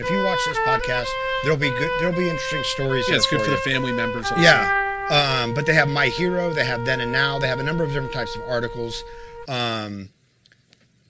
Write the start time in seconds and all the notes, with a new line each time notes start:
0.02 B4
0.54 A4
0.79 B4
1.02 C5
1.61 B4
2.11 C5
2.89 B4
3.17 C5
3.72 B4
4.22 G4
5.25 A#4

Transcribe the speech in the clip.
If you watch this podcast, there'll be good. There'll be interesting stories. yeah, there it's good for, you. the family members also. Yeah. Um, but they have My Hero, they have Then and Now, they have a number of different types of articles. Um,